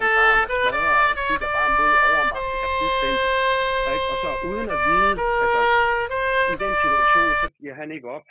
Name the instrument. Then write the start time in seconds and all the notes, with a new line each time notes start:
oboe
0.00 A4
0.48 B4
0.72 D5
1.15 C#5
1.40 D5
2.34 C5
4.69 D5
5.16 A#4
6.09 C5
6.59 D5